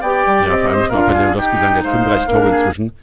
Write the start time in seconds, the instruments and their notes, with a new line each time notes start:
0.00 bassoon B3, clarinet G4, oboe D5, flute G5
0.26 bassoon G3
0.47 bassoon C4, flute D#5
0.71 oboe C5
0.89 bassoon D4, clarinet F4, oboe A#4, flute F5
1.13 oboe G#4
1.35 clarinet D#4, bassoon D#4, oboe G4, flute G5
1.83 bassoon G#3, oboe C5, flute F5
2.26 bassoon A#3, clarinet D4, oboe A#4
2.51 oboe G#4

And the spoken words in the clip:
Ja, vor allem muss man auch bei Lewandowski sagen, der hat 35 Tore inzwischen.